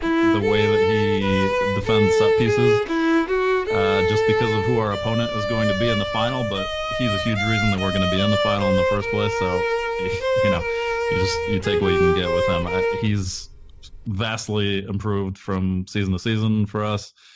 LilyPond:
\new Staff \with { instrumentName = "violin" } { \time 4/4 \tempo 4 = 147 e'4 a'2 b'4~ | b'8 a'4. gis'4 e'4 | fis'4 a'2. | d''1 |
dis''2 f''4 dis''4 | d''4 c''4 ais'2~ | ais'4 c''4 ais'2~ | ais'8 gis'8 g'4 c''4 ais'4 | }